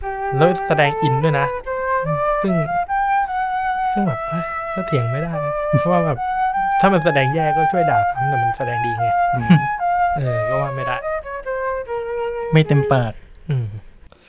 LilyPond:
\new Staff \with { instrumentName = "flute" } { \time 4/4 \tempo 4 = 147 g'2 a'4 b'4 | c''4 d''4 e''8 f''8 g''4 | fis''2 e''2~ | e''4 d''2 fis''4 |
g''4 gis''4 g''4 f''4 | g''4 gis''4 f''4 gis''4 | f''4 dis''4 cis''4 dis''8 cis''8 | c''4 ais'2 gis'4 | }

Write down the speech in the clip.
นักแสดงอินด้วยนะซึ่งซึ่งแบบเอ้ยก็เถียงไม่ได้เพราะว่าแบบถ้ามันแสดงแย่ก็ช่วยด่าซ้ำแต่มันแสดงดีไงอืมเออ ก็ว่าไม่ได้ไม่เต็มปากอืม